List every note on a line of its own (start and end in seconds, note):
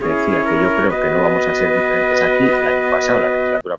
0.00 0.90 C#4
0.00 0.88 E4
0.00 0.45 G#4
0.00 0.90 C#5
0.45 0.89 A#4
0.88 3.61 B3
0.88 3.60 F#4
0.88 3.61 B4
0.88 3.61 D#5